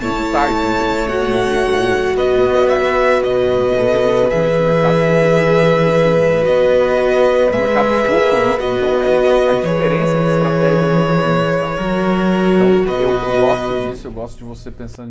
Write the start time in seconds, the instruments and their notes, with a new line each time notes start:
0.00 cello A3, viola E4, violin C#5 A5
1.08 viola F#4, violin F#5
2.15 cello B3, violin B4 D#5
2.68 violin E5
3.23 cello B2, violin D#5
3.77 viola A4
4.29 cello E3, viola G#4, violin E5
6.41 cello B3, viola F#4, violin D#5
7.51 cello G#3, viola G#4, violin E5
8.07 cello A#3
8.58 cello B3, viola F#4, violin D#5
9.62 cello E3, viola G#4, violin C#5
11.77 cello F#3, viola F#4, violin A#4
12.85 cello B2, violin B4 D#5